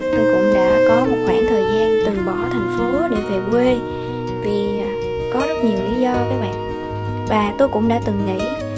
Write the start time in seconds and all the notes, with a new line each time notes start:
0.00 C5
1.04 A4
2.15 F4
3.21 A#4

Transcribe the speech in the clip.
tôi cũng đã có một khoảng thời gian từ bỏ thành phố để về quê vì à, có rất nhiều lý do các bạn. Và tôi cũng đã từng nghĩ